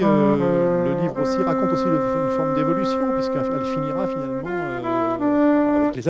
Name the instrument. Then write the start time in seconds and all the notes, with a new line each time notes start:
bassoon
0.00 G3
0.38 F3
1.14 C4
4.44 F4
4.82 E4
5.18 D4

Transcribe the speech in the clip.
euh, le livre aussi raconte aussi une forme d'évolution, puisqu'elle finira finalement, euh, avec les